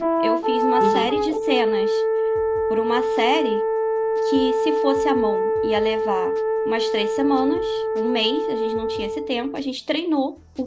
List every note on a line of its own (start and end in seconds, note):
0.00 0.42 E4
0.42 1.08 A4
1.08 1.30 G#4
1.32 9.70 A4